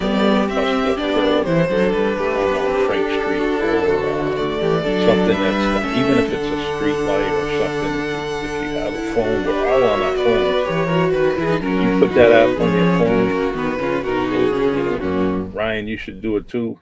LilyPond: <<
  \new Staff \with { instrumentName = "violin" } { \time 4/4 \tempo 4 = 124 d''4 e''4 d''4 c''4 | b'2 a'2~ | a'4 d''2 e''4~ | e''4 fis''2.~ |
fis''1 | e''4 d''4 cis''4 b'8 gis'8 | ais'4 b'4 cis''4 ais'4 | b'4 ais'8 gis'4. fis'4 | }
  \new Staff \with { instrumentName = "violin" } { \time 4/4 g'2.~ g'8 a'8~ | a'8 g'2~ g'8 fis'8 e'8 | fis'4. g'8 a'4 b'4 | a'1~ |
a'2.~ a'8 b'8 | cis''4 b'4. ais'8 b'4 | fis'2 gis'4 fis'4~ | fis'8 f'8 fis'4. f'8 cis'4 | }
  \new Staff \with { instrumentName = "viola" } { \time 4/4 b4 c'4 d'4 e'8 d'8~ | d'1~ | d'4 a4 d'2 | cis'4 d'2.~ |
d'2~ d'8 e'8 fis'8 g'8~ | g'8 fis'4. g'8 fis'4 e'16 dis'16 | cis'4 dis'4 cis'2 | b8 cis'8 dis'4 cis'8. b16 ais4 | }
  \new Staff \with { instrumentName = "cello" } { \time 4/4 g4 c'4 b4 e8 fis8 | g8 a8 b8 c'8 d'2 | d4. e8 fis4 g4 | a4 d2.~ |
d2. d'4 | ais4 b4 e4 dis8 e8 | fis4 b,4 f4 fis8 ais8 | dis8 cis8 b,4 cis4 fis,4 | }
>>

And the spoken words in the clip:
You know, a busted up curb on on Frank Street or uh, something that's done. Even if it's a street light or something, if you if you have a phone, we're all on our phones, and you put that app on your phone, and you know, Ryan, you should do it too.